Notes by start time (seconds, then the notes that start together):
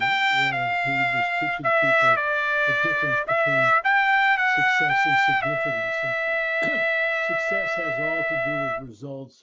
0.00 G5
0.52 F5
1.63 E5
2.16 D5
3.27 E5
3.84 G5
4.37 F#5
4.89 G5
5.41 E5